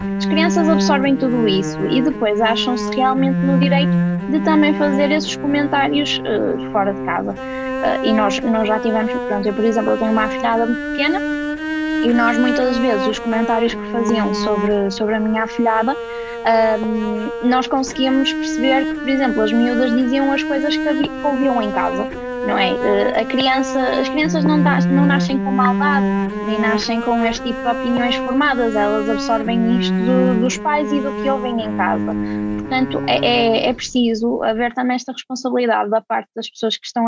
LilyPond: \new Staff \with { instrumentName = "cello" } { \time 4/4 \tempo 4 = 57 g4 dis4 gis4 f4 | g4 c2 c'4 | b4 c'4 d'4 dis'8 d'8 | c'8 ais8 gis4 ais2~ |
ais4 dis'4 d'4 dis'4 | c'4 b4 c'4 f4 | g4 gis8 ais8 c'4 cis'4 | fis4 gis4 gis,4 cis4 | }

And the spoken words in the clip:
As crianças absorvem tudo isso e depois acham-se realmente no direito de também fazer esses comentários fora de casa. Uh, e nós, nós já tivemos, pronto, eu por exemplo, eu tenho uma afilhada pequena e nós muitas vezes os comentários que faziam sobre, sobre a minha afilhada, um, nós conseguíamos perceber que, por exemplo, as miúdas diziam as coisas que, que ouviam em casa, não é? Uh, a criança, as crianças não, não nascem com maldade, nem nascem com este tipo de opiniões formadas, elas absorvem isto do, dos pais e do que ouvem em casa. Portanto, é, é, é, preciso haver também esta responsabilidade da parte das pessoas que estão